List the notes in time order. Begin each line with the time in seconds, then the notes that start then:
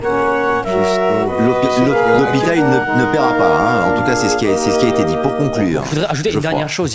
0.00 A#3 C#4 C#5 F#5
0.63 F#3 F#4 A#4 E5
1.26 B3 B4 D#5
1.89 A#3 G#4 F5
2.20 G#3 F#5
2.38 G#5
2.53 A#3 D4 A#4 F#5
2.84 G#3 D#4
3.17 A#3 F5
3.79 A#2 D4
4.13 G#4
4.42 D#3 A#3 G4 D#5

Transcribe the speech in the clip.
jusqu'au. L'hôpital ne, ne, paiera pas. Hein. En tout cas, c'est ce, qui a, ce qui a été dit. Pour conclure. Je voudrais ajouter une dernière chose.